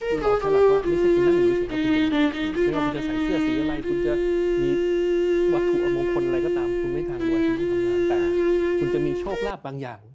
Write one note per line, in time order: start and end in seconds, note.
0.01 0.21 A#4
0.21 0.40 G#4
0.40 0.83 G4
0.83 1.68 F4
1.70 2.11 D#4
2.11 2.32 D4
2.32 2.53 D#4
2.54 2.73 F4
2.73 2.94 D4
2.96 3.80 D#4
3.83 7.20 F4
7.20 7.58 E4
7.58 9.27 F4
9.30 9.51 A#4